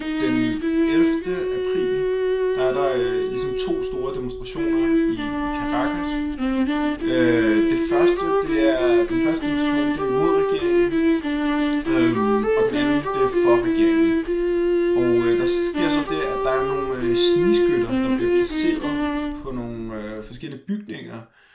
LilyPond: \new Staff \with { instrumentName = "viola" } { \time 4/4 \tempo 4 = 99 dis'4 e'4 fis'2~ | fis'2.~ fis'8 e'8~ | e'8 d'2 c'8 d'8 e'8~ | e'4 f'8 g'8 e'8 f'8 e'8 d'8~ |
d'8 g'4 f'8 e'8 d'4 e'8 | g'8 a'8 d'8 g'8 f'8 e'4 f'8~ | f'2 d'8 g'4. | f'4. c'8 f'8 dis'8 d'4 | }